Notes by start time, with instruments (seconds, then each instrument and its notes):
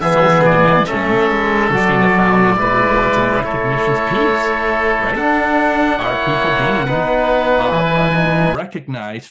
0.00 cello E3, trombone B3, oboe G#4 E5
0.44 oboe D5
0.86 cello A3, trombone C#4, oboe A4 E5
1.30 cello G#3
1.71 cello F#3, trombone F#4, oboe D5
2.56 cello G#3, trombone E4, oboe B4
3.43 cello A3, oboe A4 C#5
5.15 cello D4, trombone D4, oboe F#5
5.99 cello A#3, trombone E4, oboe C#5
6.85 cello B3, trombone D#4, oboe B4
7.70 cello E3, trombone E4, oboe G#5
8.13 trombone D#4